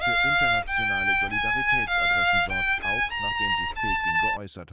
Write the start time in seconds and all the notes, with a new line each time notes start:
0.00 F5
0.67 G5
1.30 G#5
1.87 F5
2.49 G5
2.82 G#5
3.10 A#5
3.76 A5